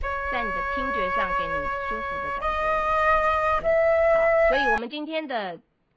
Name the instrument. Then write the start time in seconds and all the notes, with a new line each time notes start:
flute
0.02 C#5
2.41 D#5
3.62 E5
4.52 G#5